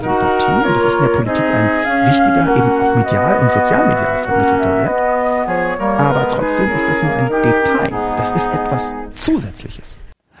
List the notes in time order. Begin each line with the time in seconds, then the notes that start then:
0.00 D#4 F#4 A#4 F#5
0.61 A#3 F4 C#5
1.24 C4 D#4 G#4 D#5
1.84 C#4 F5
2.44 A#3 F#4 F#5
3.04 B3 D#5
3.95 E5
4.27 A#3 C#4 F#5
4.58 E5
4.84 B3 D#5
5.46 F3 G#4 C#5
5.77 G3 A#3 A#4
6.07 G#3 B3 B4
6.36 D#4 G#4
6.66 C#3 E4 A#4
6.99 A#3
7.28 D#3 D#4 G4
7.61 C#4
7.88 G#2 B3 D#4 G#4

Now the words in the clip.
Sympathie. Und das ist in der Politik ein wichtiger, eben auch medial und sozialmedial vermittelter Wert. Aber trotzdem ist das nur ein Detail. Das ist etwas Zusätzliches.